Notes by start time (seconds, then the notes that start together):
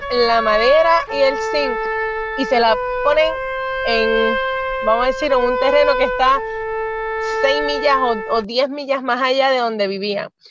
0.00 C#5
1.07 A4
2.67 B4
3.18 C5
5.27 B4
6.34 A4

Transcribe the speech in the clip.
la madera y el zinc y se la ponen en, vamos a decir, en un terreno que está 6 millas o, 10 millas más allá de donde vivían.